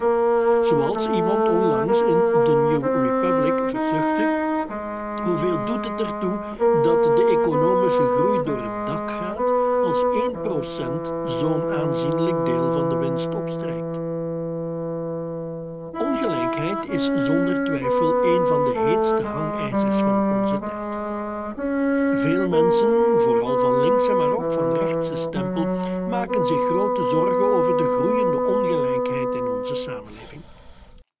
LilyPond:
\new Staff \with { instrumentName = "bassoon" } { \time 4/4 \tempo 4 = 64 ais4 a4 ais4 c'4 | dis'4 gis2 ais4 | b4 gis4 b4 e4~ | e1~ |
e4 e'4 cis'4 b4 | a8 gis8 g4 gis4 cis'4 | ais4 b4 e4 fis4 | b1 | }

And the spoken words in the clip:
Zoals iemand onlangs in The New Republic verzuchtte, Hoeveel doet het ertoe dat de economische groei door het dak gaat als 1% zo'n aanzienlijk deel van de winst opstrijkt? Ongelijkheid is zonder twijfel een van de heetste hangijzers van onze tijd. Veel mensen, vooral van linkse maar ook van rechtse stempel, maken zich grote zorgen over de groeiende ongelijkheid in onze samenleving.